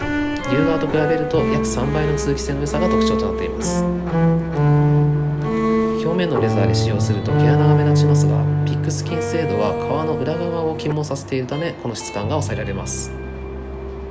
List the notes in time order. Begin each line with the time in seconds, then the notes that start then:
0.00 D4
0.43 C#4
0.93 B3
1.37 A3
1.82 G#3
2.71 A3
3.63 F3
4.10 E3
4.54 D3
5.44 A3
6.38 A2
7.28 D3
9.08 A#3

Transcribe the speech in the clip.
牛側と比べると約3倍の通気性の良さが特徴となっています。表面のレザーで使用すると毛穴が目立ちますがピックスキン精度は皮の裏側を起毛させているためこの質感が抑えられます。